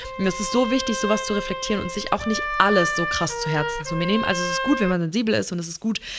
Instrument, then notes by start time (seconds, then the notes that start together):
oboe
0.00 C5
2.18 D5
3.28 A#4
3.85 C5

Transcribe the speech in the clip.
Und das ist so wichtig, sowas zu reflektieren und sich auch nicht alles so krass zu Herzen zu nehmen. Also es ist gut, wenn man sensibel ist und es ist gut,